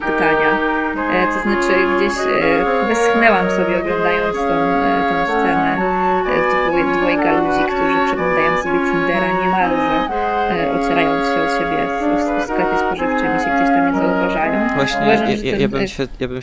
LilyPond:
<<
  \new Staff \with { instrumentName = "flute" } { \time 4/4 \tempo 4 = 125 ais'2 c''4 cis''4~ | cis''8 dis''8 f''2 dis''4~ | dis''4 f''2 fis''4 | a''4 gis''2 fis''4 |
a''4 gis''2 ais''4 | gis''4 fis''4 f''2~ | f''2 fis''4 gis''8 fis''8 | f''4 dis''2 f''4 | }
  \new Staff \with { instrumentName = "oboe" } { \time 4/4 g'2 gis'2~ | gis'4 cis''2. | c''4 cis''2.~ | cis''4 d''4 cis''4 a'8 b'8 |
cis''4 d''4 cis''2 | dis''4 c''4 cis''2~ | cis''4. b'8 ais'4 gis'4~ | gis'4 ais'4 gis'2 | }
  \new Staff \with { instrumentName = "clarinet" } { \time 4/4 dis'2. f'4~ | f'8 fis'8 gis'4 ais'2 | gis'2. cis'4 | fis'2 f'4 fis'4~ |
fis'2 f'4 fis'4 | dis'4 gis'2.~ | gis'2 fis'4 dis'4 | cis'2 c'4 gis4 | }
  \new Staff \with { instrumentName = "bassoon" } { \time 4/4 dis2 gis4 cis4~ | cis4 cis'8 c'8 ais8 gis8 fis4 | gis4 cis'2 a8 gis8 | fis4 b4 cis'8 d'4. |
cis'4 b4 cis'4 fis4 | c'4 gis4 cis'2~ | cis'4 d'4 dis'4 c'4 | cis'4 fis4 gis4 cis4 | }
>>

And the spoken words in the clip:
pytania. To znaczy, gdzieś weschnęłam sobie oglądając tą, tą scenę dwoj, dwojga ludzi, którzy przeglądają sobie Tindera niemalże ocierając się od siebie w, w, sklepie spożywczym i się gdzieś tam nie zauważają. Właśnie, Uważam, ja, ja, ten... ja, bym się, ja bym